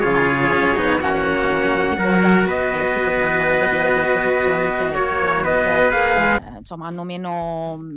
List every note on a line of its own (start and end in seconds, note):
0.00 0.51 C#3
0.00 0.75 F4
0.00 0.98 G#4
0.00 0.99 C#5
0.51 0.76 C#4
0.75 1.01 B3
0.75 1.00 D#4
0.99 1.97 A#3
0.99 1.96 C#4
0.99 1.97 F#4
0.99 2.48 F#5
1.96 2.45 F#3
1.96 5.89 F#4
1.96 2.47 A#4
2.45 4.91 B3
2.45 4.93 B4
2.45 4.94 D#5
4.94 5.44 A#3
4.94 5.43 C#5
5.43 5.92 B3
5.43 6.38 B4
5.43 5.91 D#5
5.90 6.16 A#3
5.90 6.38 G#4
5.90 6.38 F5
6.16 6.38 G#3